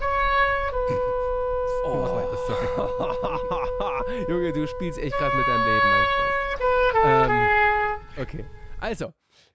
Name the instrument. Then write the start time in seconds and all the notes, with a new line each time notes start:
oboe
0.00 C#5
0.72 B4
5.10 C#5
6.59 B4
6.93 A4
7.27 G#4